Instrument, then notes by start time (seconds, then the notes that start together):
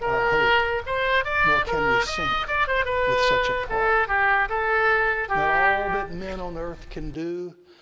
oboe
0.00 A#4
0.86 C5
1.24 D5
1.66 A#4
2.06 D#5
2.47 D5
2.67 C5
2.84 B4
3.69 A4
4.07 G4
4.48 A4
5.28 G4